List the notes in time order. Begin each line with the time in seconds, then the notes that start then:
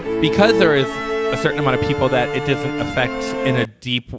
0.00 A2 C#4 A4
0.07 E4
0.73 A3 A4 E5
1.47 D3 D4 F5
2.94 A3 C4 C5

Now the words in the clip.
because there is a certain amount of people that it doesn't affect in a deep